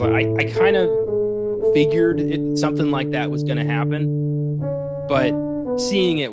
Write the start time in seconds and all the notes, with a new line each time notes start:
0.00 A2
0.54 A3
1.06 G#3
1.61 A3
2.10 D3
4.61 C#4
5.13 D4
5.65 B3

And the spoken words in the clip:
like, I, I kind of figured it, something like that was going to happen, but seeing it